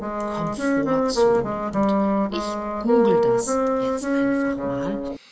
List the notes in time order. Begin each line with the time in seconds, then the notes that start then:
0.00 G#3
0.56 C#4
0.84 C4
1.15 A#3
1.43 G#3
1.72 G3
2.30 G#3
2.86 A#3
3.46 C4
4.01 C#4
4.56 C#3